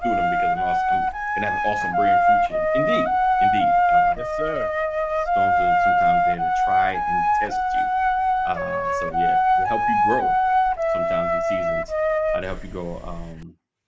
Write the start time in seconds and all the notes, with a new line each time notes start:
0.00 F5
0.55 F#5
1.12 G#5
1.92 F5
2.50 D#5
3.05 F#5
3.59 F5
4.15 D#5
5.25 F5
6.36 F#5
6.92 G#5
7.49 F#5
8.55 C#5
9.11 F#5
9.64 G#5
10.19 F#5
10.76 E5
11.87 D#5